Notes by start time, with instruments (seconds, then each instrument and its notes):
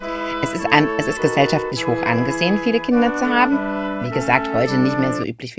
0.00 bassoon G#3, clarinet E4, oboe B4, flute E5
0.57 bassoon A3, oboe A4, flute C#5
1.15 bassoon D#3, clarinet F#4, flute B4
1.72 bassoon E3, clarinet E4, oboe G#4
2.90 bassoon B3, clarinet D4, oboe F#4, flute D5
3.21 bassoon A3
3.50 bassoon G3, oboe B4, flute E5
4.07 bassoon A3, clarinet C#4, oboe A4
4.66 bassoon G3, clarinet D4, flute D5
4.95 bassoon F3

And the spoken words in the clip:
Es ist, ein, es ist gesellschaftlich hoch angesehen, viele Kinder zu haben. Wie gesagt, heute nicht mehr so üblich